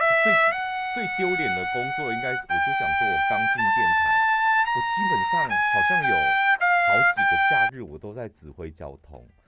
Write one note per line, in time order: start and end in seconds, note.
0.00 0.52 E5
0.52 2.44 F#5
2.48 3.57 G5
3.57 4.66 A5
4.66 5.48 A#5
5.49 6.02 G#5
6.02 6.57 G5
6.60 7.15 F5
7.16 7.69 G5